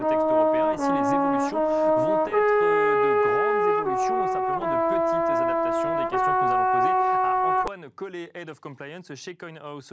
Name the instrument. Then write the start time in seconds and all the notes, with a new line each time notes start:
trombone
0.00 D#4
0.77 C#4
1.52 D#4
2.32 G#4
3.85 F#4
4.60 E4
6.12 F#4